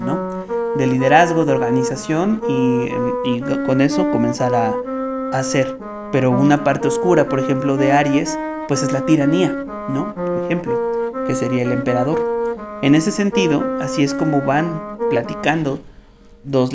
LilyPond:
\new Staff \with { instrumentName = "bassoon" } { \time 4/4 \tempo 4 = 124 fis4 ais4 b4 ais4 | gis4 ais4 b4 cis'4 | d'4 b4 c'2 | gis4 g8 gis8 ais4 c'4 |
d'4 dis'4 c'4 cis'4 | gis4 f4 ais4 c'4 | cis'8 c'8 ais4 gis4. ais8 | c'4 cis'4 gis4 ais8 gis8 | }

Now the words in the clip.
¿no? de liderazgo, de organización y, em, con eso comenzar a, hacer. Pero una parte oscura, por ejemplo, de Aries, pues es la tiranía, ¿no? Por ejemplo, que sería el emperador. En ese sentido, así es como van platicando dos